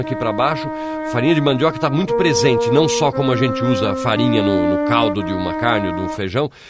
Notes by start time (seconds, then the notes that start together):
0.01 D#4
2.06 A#3
3.11 C4
4.13 D4
5.17 D#4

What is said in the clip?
aqui para baixo, farinha de mandioca está muito presente, não só como a gente usa a farinha no, no, caldo de uma carne ou de um feijão,